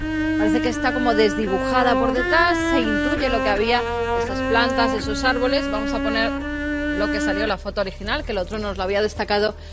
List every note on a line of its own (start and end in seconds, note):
0.00 0.71 D#4
0.71 1.43 D4
1.45 2.16 C4
2.16 2.48 F4
2.48 2.83 E4
2.83 3.19 D4
3.20 3.56 C4
3.57 4.27 A#3
4.27 4.98 C4
5.00 6.41 C#4
6.41 7.48 D4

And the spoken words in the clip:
Parece que está como desdibujada por detrás, se intuye lo que había, esas plantas, esos árboles. Vamos a poner lo que salió la foto original, que el otro nos lo había destacado